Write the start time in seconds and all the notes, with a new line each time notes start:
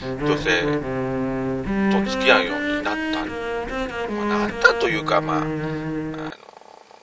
0.00 C3
0.19 D3
0.41 D#3
0.61 D3
0.82 C3
1.65 G3
2.05 C4
2.47 D4
2.83 D#4
3.27 A#3
3.69 C4
3.89 A#3
4.08 G#3
4.50 A#3
4.89 D#3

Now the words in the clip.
女性と付き合うようになった、まあ、なったというか、まあ、あの